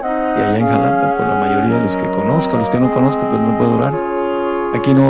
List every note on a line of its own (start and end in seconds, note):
0.00 0.56 C4
0.00 0.59 D#4
0.00 0.54 D#5
0.00 0.57 F#5
0.54 1.67 C#4
0.54 2.25 C#4
0.54 1.66 G#4
0.54 1.12 F5
1.12 1.68 F#5
1.67 2.78 F#3
1.67 2.78 A#4
1.67 3.91 D#5
2.25 2.53 C4
2.53 2.78 A#3
2.78 3.91 G#3
2.78 3.89 C4
2.78 5.00 G#4
3.89 5.00 C#3
3.89 5.00 F4
3.89 5.00 C#5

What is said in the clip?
y allá en Jalapa, por la mayoría de los que conozco. Los que no conozco, pues no puedo orar. Aquí no